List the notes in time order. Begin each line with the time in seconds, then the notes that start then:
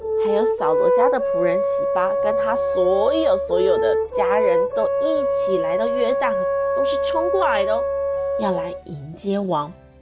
0.00 A4
0.58 B4
1.17 C#5
3.49 A4
4.11 B4
4.70 C#5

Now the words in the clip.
还有扫罗家的仆人洗巴，跟他所有所有的家人都一起来到约旦，都是冲过来的哦，要来迎接王。